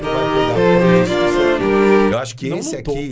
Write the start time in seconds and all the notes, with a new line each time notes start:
0.00 D#3 G4 A#4 D#5
0.54 F3 F4 A4 C5
0.80 D#4 G4
1.06 A#3 D4 F4 D5
1.33 A3 C5
1.59 G3 G4 A#4